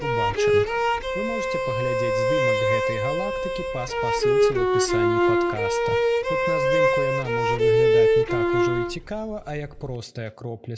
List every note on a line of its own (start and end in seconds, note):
0.00 0.34 A#4
0.35 0.66 G#4
0.66 1.00 A#4
1.01 3.88 C5
3.88 4.21 A#4
4.21 4.55 G#4
4.55 4.88 F#4
4.88 5.55 F4
5.56 6.23 A#4
6.23 7.24 C5
7.25 7.58 A#4
7.58 8.26 A4
8.28 8.95 F4